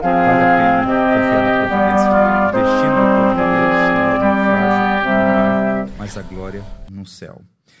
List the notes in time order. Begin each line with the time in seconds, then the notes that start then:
0.00 F3 C4 G#4 F5
0.84 C3 G4 D#5
1.67 G3 B3 D5
2.10 F4
2.50 G#3 C4 D#4 C5
2.94 G3
3.33 F3 G#4 D5
4.20 G3 G4
4.56 B3
5.01 C3 G3 E5